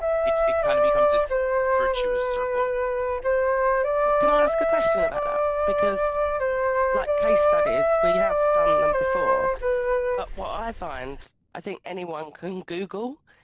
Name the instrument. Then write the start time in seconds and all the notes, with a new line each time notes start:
flute
0.00 E5
0.62 D5
1.29 C5
1.93 B4
3.23 C5
3.84 D5
4.47 E5
5.12 D5
6.39 C5
7.06 D5
7.65 E5
8.29 D5
8.92 C5
9.60 B4